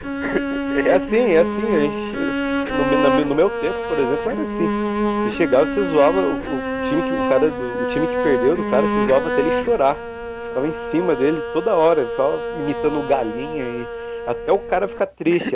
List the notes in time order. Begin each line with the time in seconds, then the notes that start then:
0.03 C#4
1.08 G#3
2.13 C#4
2.69 C4
3.22 A#3
4.31 G#3
5.33 C#4
6.45 C4
7.48 B3
8.55 G#3
9.10 B3
9.67 A#3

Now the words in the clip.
É assim, é assim. a no, no meu tempo, por exemplo, era assim. Você chegava, você zoava o, o time que o cara do o time que perdeu do cara, você zoava até ele chorar. Você ficava em cima dele toda hora, ficava imitando galinha e até o cara ficar triste.